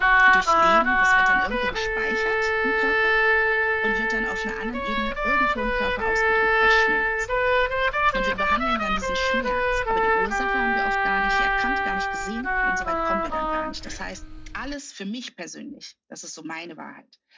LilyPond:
\new Staff \with { instrumentName = "oboe" } { \time 4/4 \tempo 4 = 140 fis'4 e'4 fis'4. b'8 | a'1~ | a'2. cis''4 | d''4 b'4 a'2~ |
a'4 b'4 c''8 d''8 c''8 d''8 | e''8 dis''8 c''4 b'4 a'4 | g'1~ | g'4 fis'4 e'4 dis'4 | }